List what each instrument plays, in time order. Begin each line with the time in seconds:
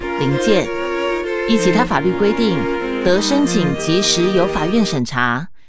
0.00 cello A#3, viola C#4, violin F4 A#4
0.31 viola D#4, violin C5
0.62 viola F4, violin A#4 C#5
0.78 cello C4
0.93 cello C#4
1.10 cello D#4
1.23 cello F4, violin A4 C5
1.56 cello F3, viola D#4
1.89 cello A#2, viola C#4, violin F4 A#4
2.50 cello A#3
2.79 cello G#3, viola C4
3.11 cello G3, viola A#3, violin D#4 D#5
3.43 cello F3, violin F4
3.74 cello D#3, violin G4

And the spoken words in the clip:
零件依其他法律规定得申请及时由法院审查